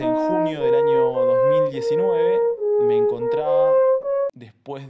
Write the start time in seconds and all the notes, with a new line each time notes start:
0.00 D#4
0.59 A#4
1.13 C5
1.73 A#4
2.57 G#4
3.17 A#4
3.44 C5
4.01 C#5